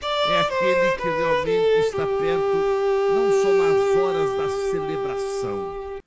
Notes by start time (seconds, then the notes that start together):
0.02 D5
0.49 C5
0.98 B4
1.45 A4
1.92 G4